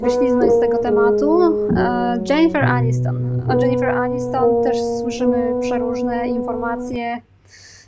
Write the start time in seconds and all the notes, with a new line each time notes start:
0.02 B3
0.46 A#3
0.85 G#3
1.75 F#3
2.60 B2
3.49 B3
4.36 A#3
5.19 B3